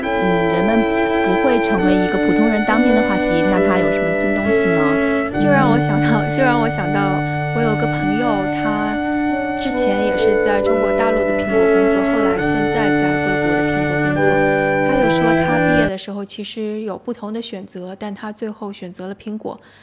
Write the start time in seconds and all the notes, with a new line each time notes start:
0.00 C#4 E4 A4 G5
1.78 D4 F#5
2.67 B3 B4
3.53 G3 E5
4.43 A3 C#4 A4
5.29 D3 D4 F#5
7.97 D4
9.29 C#4
9.71 B3 B4
10.17 A3
10.60 G3 E5
11.48 A3 C#4 A4
12.37 D3 D4 F#5
14.14 G3 B4 G5
14.99 E3 E4
15.47 D4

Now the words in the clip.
嗯，人们。不会成为一个普通人当天的话题，那它有什么新东西呢？就让我想到，就让我想到，我有个朋友，他之前也是在中国大陆的苹果工作，后来现在在硅谷的苹果工作。他又说，他毕业的时候其实有不同的选择，但他最后选择了苹果。